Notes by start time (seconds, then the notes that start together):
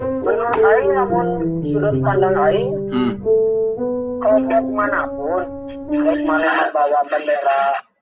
0.00 C4
0.24 A#3
0.55 A3
0.82 G3
1.10 F3
1.36 E3
1.61 D3
1.90 C3
2.12 G3
3.24 A3
3.76 B3
4.29 C4
4.83 C#4
5.88 D4